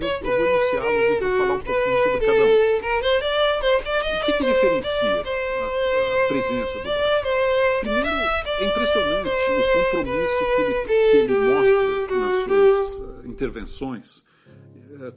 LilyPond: \new Staff \with { instrumentName = "violin" } { \time 4/4 \tempo 4 = 149 cis''8 b'4. ais'4 fis'4 | b'4. a'4. ais'8 c''8 | d''4 c''8 d''8 dis''8 d''8 c''4 | d''4 c''2.~ |
c''4 d''4 c''4. d''8 | e''4 d''2 c''4~ | c''4 b'2 a'4 | g'2 fis'4 g'4 | }